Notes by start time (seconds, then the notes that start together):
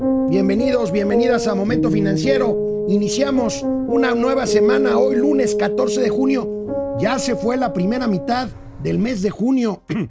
0.00 C4
0.57 C#4
1.10 A#3
1.68 D#3
2.22 G#3
3.34 C#4
3.61 C4
3.87 A#3
4.44 G#3
6.67 C#4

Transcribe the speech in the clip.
Bienvenidos, bienvenidas a Momento Financiero. Iniciamos una nueva semana hoy, lunes 14 de junio. Ya se fue la primera mitad del mes de junio